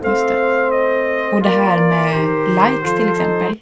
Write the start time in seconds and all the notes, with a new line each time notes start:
0.00 A3 C4 C5 F5
0.71 D#5
1.40 A#3 F4 A#4 D5
2.12 D#3 G4 C5
2.82 F3 F4 A4
3.17 D#4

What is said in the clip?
Just det. Och det här med likes till exempel.